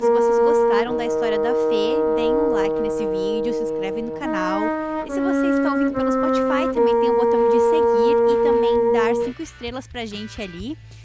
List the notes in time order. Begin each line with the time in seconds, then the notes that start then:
0.00 A#3
0.86 D#3
4.22 D#4
5.07 C#4
5.93 C4
6.74 A#3